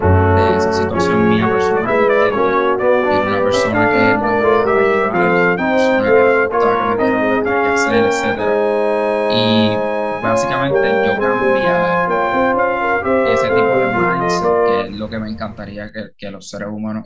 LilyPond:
<<
  \new Staff \with { instrumentName = "trumpet" } { \time 4/4 \tempo 4 = 129 fis'2 cis''4.~ cis''16 d''16 | e''8 d''8 cis''4 d''4. e''8 | f''4 d''4 e''4 f''4 | g''4 f''4 cis''4 dis''4 |
f''4 g''4 gis''2~ | gis''2. g''4 | gis''2 g''4 f''4 | e''4 f''4. dis''8 d''4 | }
  \new Staff \with { instrumentName = "horn" } { \time 4/4 cis'2 gis'4 a'4 | b'4 fis'2 b'4 | a'4 ais'2 a'4 | c''2 ais'4. gis'8~ |
gis'4 ais'4 c''2~ | c''2 cis''2 | c''2 cis''8 c''4 ais'8 | c''2 ais'8 a'8 ais'4 | }
  \new Staff \with { instrumentName = "trombone" } { \time 4/4 a2 cis'4 fis'4 | e'4 cis'4 b8 d'8 g'4 | d'4. f'8 g'4 c'4 | dis'4 c'4 f'4 dis'4 |
cis'2 dis'2~ | dis'2 f'4 ais4 | c'4 f'2. | g'4 c'4 f'2 | }
  \new Staff \with { instrumentName = "tuba" } { \time 4/4 fis,4 fis4 f4 fis4 | gis4 ais4 b4. cis'8 | d'8 c'8 ais8 a8 g4 f4 | c'4 a4 ais4 c'4 |
cis'4 ais4 gis2~ | gis2 cis'4 g4 | gis8 g8 f4 ais8 c'8 cis'4 | c'8 ais8 a8 g8 f4 ais4 | }
>>